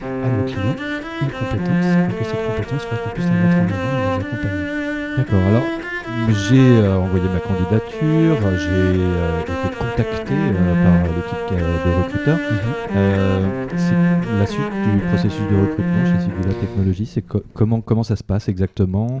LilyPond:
\new Staff \with { instrumentName = "cello" } { \time 4/4 \tempo 4 = 114 c4 c'8 d'8 e'8 c'8 f4 | a4 ais4 f4 c'4 | d'2 e'4 f'8 e'8 | d'8 c'8 ais2 a4 |
d'4 ais4 c'8 ais8 a8 g8 | f4 ais4 c'4 d'4 | ais8 g8 c'8 c8 f4 ais8 gis8 | g8 f8 dis4 f4 ais,4 | }